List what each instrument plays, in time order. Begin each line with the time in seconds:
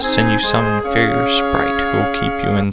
0.00 bassoon C4, clarinet D#4, oboe G#4, flute G#5
0.41 bassoon G#3, clarinet G#4, oboe C5
0.83 bassoon C#4, oboe C#5, flute F5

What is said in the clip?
send you some inferior sprite Who'll keep you in